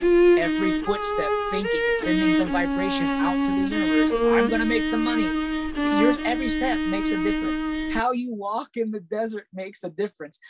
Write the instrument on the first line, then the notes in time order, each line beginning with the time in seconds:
viola
0.02 F4
0.40 D#4
0.84 G#4
1.64 A#4
2.02 D#4
2.47 C#4
3.71 D#4
4.10 A#3
4.48 D#4
5.75 D4
6.18 D#4